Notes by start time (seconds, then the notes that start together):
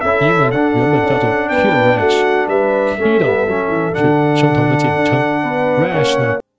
0.00 C#4 E4 A4 E5
0.51 D4 F#5
1.03 C#4
1.49 B3 B4 G5
1.97 A3 F#4 F#5
2.47 G3 B4 E5
2.97 A3 C#4 A4
3.22 G3 B3
3.47 F#3 C#4
3.67 E3
3.92 D3 D4 F#5
4.95 D4
5.42 B3 B4
5.89 A#3 C#4 C#5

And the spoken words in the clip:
英文原本叫做 keto rash，keto 是生酮的简称，rash 呢